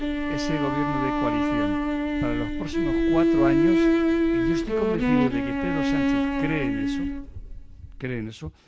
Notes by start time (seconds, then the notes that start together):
0.00 D4
2.73 E4
4.68 A3
4.99 B3
5.30 C#4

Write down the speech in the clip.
ese gobierno de coalición para los próximos cuatro años, y yo estoy convencido de que Pedro Sánchez cree en eso, cree en eso,